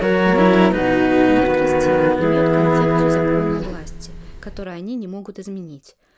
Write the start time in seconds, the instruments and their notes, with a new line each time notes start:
0.00 cello F#3 F#4, flute A#4, clarinet C#5
0.36 cello E4
0.71 cello B2 D#4, flute F#4, clarinet B4
1.45 cello D#3 B3
2.19 cello E3, flute E4, clarinet G#4